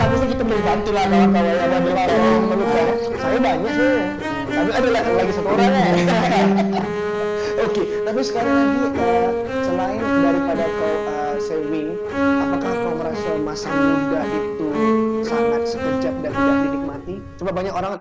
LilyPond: \new Staff \with { instrumentName = "double bass" } { \time 4/4 \tempo 4 = 114 c'4 gis4 g4 c'4 | a4 ais4 c'4 d'4 | dis'8 d'8 c'8 ais8 gis8 g8 f4 | g4 gis2. |
cis'4 ais4 c'4 cis'4 | gis2. cis'4 | ais4 gis4 cis'4 gis4 | a4 ais4 c'4 cis'4 | }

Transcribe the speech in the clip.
bagusnya kita boleh bantulah kawan-kawan yang memerlukan. Memerlukan, yang memerlukan Ah. eh. Saya banyak sebenarnya. Hmm. Tapi ada la- lagi satu orang kan. Okey, tapi sekali lagi uh, selain daripada kau uh, saving, apakah kau merasa masa muda itu sangat sekejap dan tidak dinikmati? Sebab banyak orang